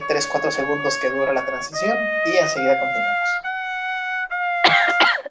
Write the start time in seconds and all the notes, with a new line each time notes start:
0.00 C#5
1.72 D#5
2.56 F5
3.43 F#5
4.30 F5